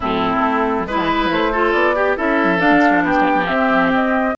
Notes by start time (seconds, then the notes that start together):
0.00 A2 C4 E4 A4
0.39 A3
0.86 G#3 E4 B4
1.31 A3 C5
1.51 F4 A4
1.72 B3 D5
1.95 G4
2.16 C#4 E4 A4 E5
2.58 D4 F5
3.03 B3 G4 G5
3.47 C4 E5
3.94 D#5